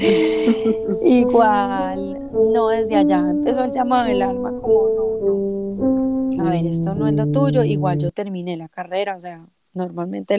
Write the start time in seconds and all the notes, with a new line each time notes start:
0.00 A3
1.17 B3
1.75 C#4
2.33 A3
2.91 D4
3.46 C#4
4.04 B3
4.65 A3
5.20 G3
5.80 C4
6.37 E3
6.95 D3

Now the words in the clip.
Igual, no, desde allá empezó el llamado del alma como, no, no, a ver, esto no es lo tuyo, igual yo terminé la carrera, o sea, normalmente